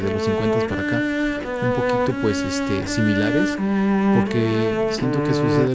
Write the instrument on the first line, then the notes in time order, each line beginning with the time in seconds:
cello
0.00 A3
0.69 D4
1.44 B3
2.10 C#4
2.86 D4
3.57 G3
4.26 A3
5.01 D3